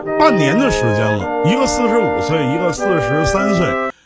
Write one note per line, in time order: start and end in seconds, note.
0.00 0.60 D#3
0.00 1.21 D#4
0.00 0.58 G4
0.00 0.58 D#5
0.58 1.17 G#3
0.58 1.20 C5
0.58 1.15 G#5
1.17 2.76 A#3
1.17 2.77 D4
1.17 2.78 A#4
1.17 2.78 F5
2.76 3.34 B3
2.76 3.90 G4
2.76 3.64 D5
2.76 3.36 G5
3.36 3.90 C4
3.36 3.90 E5
3.64 3.90 C5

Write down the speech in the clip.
半年的时间了，一个四十五岁，一个四十三岁，